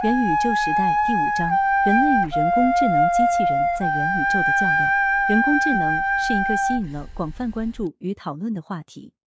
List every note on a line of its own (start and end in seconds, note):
0.00 1.50 G#5
1.50 2.26 G5
2.31 3.79 F5
3.79 6.83 G5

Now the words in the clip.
元宇宙时代第五章：人类与人工智能机器人在元宇宙的较量。人工智能是一个吸引了广泛关注与讨论的话题。